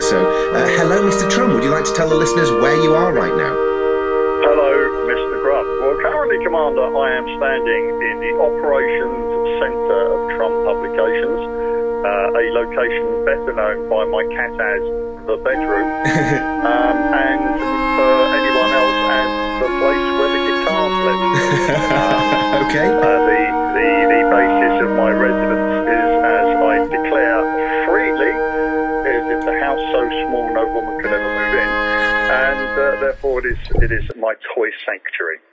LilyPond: <<
  \new Staff \with { instrumentName = "flute" } { \time 4/4 \tempo 4 = 58 dis''2 d''4 dis''4~ | dis''2 f''2~ | f''1~ | f''2. g''4~ |
g''4 gis''2. | ais''4 gis''4 fis''4 f''4 | dis''4 f''4 g''2~ | g''2 c''2 | }
  \new Staff \with { instrumentName = "oboe" } { \time 4/4 ais'1~ | ais'1~ | ais'1~ | ais'1~ |
ais'4 c''2 cis''4~ | cis''4 c''4 ais'2~ | ais'1~ | ais'2 gis'2 | }
  \new Staff \with { instrumentName = "clarinet" } { \time 4/4 g'2 f'4 g'4~ | g'2 d'2~ | d'1~ | d'2. dis'4~ |
dis'2. f'4 | fis'8 f'8 dis'2 d'4 | dis'4. d'8 dis'2~ | dis'1 | }
  \new Staff \with { instrumentName = "bassoon" } { \time 4/4 dis8 f8 g8 gis8 ais4 dis4~ | dis2 ais2~ | ais1~ | ais2. dis'4 |
d'4 c'4 gis4 cis'4 | fis4 gis4 ais4. gis8 | g4 ais4 dis2~ | dis2 gis2 | }
>>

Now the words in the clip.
So, uh, hello, Mr. Trum. Would you like to tell the listeners where you are right now? Hello, Mr. Grubb. Well, currently, Commander, I am standing in the Operations Centre of Trum Publications, uh, a location better known by my cat as the bedroom, um, and for anyone else as the place where the guitars live. Um, okay. Uh, the, the, the basis of my residence is, as I declare freely, is it's a house so small no woman could ever move in, and uh, therefore it is it is my toy sanctuary.